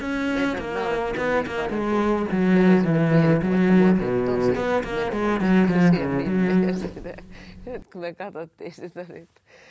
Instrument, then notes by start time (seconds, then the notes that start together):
cello
0.00 C#4
0.57 A#3
1.17 B3
1.46 A#3
1.69 G#3
2.31 F#3
2.84 E3
3.42 F#3
3.99 B2
4.55 B3
4.83 A#3
5.11 G#3
5.40 F#3
5.67 F3
5.96 C#3
6.24 F#3